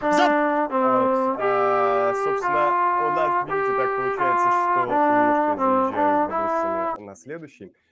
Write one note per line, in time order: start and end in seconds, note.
0.01 0.70 D4
0.70 1.39 C4
1.39 2.42 G4
2.42 3.46 F4
3.49 4.18 G4
4.18 4.87 F4
4.89 5.57 D4
5.57 5.92 C4
5.95 6.29 D4
6.29 6.96 E4